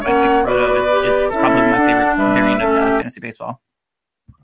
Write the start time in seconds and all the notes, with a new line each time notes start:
0.00 A#3 C#4 C#5 F#5
0.44 B3 F#4 B4 D5
0.91 G4
1.29 C#4 E4 A4 E5
1.73 D4 F#5
2.16 G3 B4 E5
2.59 A3 C#4 A4
2.80 G4